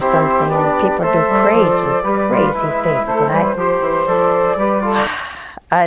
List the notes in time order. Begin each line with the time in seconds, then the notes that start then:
0.00 C4 E4 G4 C5
0.48 B3 D4 D5
1.01 A3 A4 C5 E5
1.28 G3
1.49 F3 D5
2.02 G3 G4 B4
2.32 F4
2.54 G#3 E4 E5
3.05 A3 A4 C5
3.31 G3 B4
3.55 F3 G4 C5
3.80 E3
4.06 F3 A4 D5
4.55 G3 G4 B4
4.81 F4 A4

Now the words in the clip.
something, and people do crazy, crazy things, and I, I